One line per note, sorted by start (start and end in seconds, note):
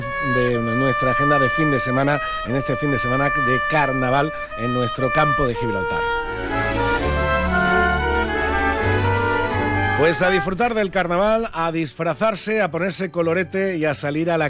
0.00 0.50 C#5
0.52 2.02 D5
2.02 2.48 D#5
2.48 4.48 D5
4.49 4.98 D#5
4.98 5.48 D5
5.53 6.49 A#4
6.49 6.74 G#4
6.75 7.00 A#4
7.00 7.50 C5
7.50 8.00 F4
8.00 8.25 A#4
8.27 8.51 G#4
8.51 8.75 G4
8.75 9.00 G#4
9.02 9.49 A#4
9.49 10.23 G#4
10.23 10.48 G4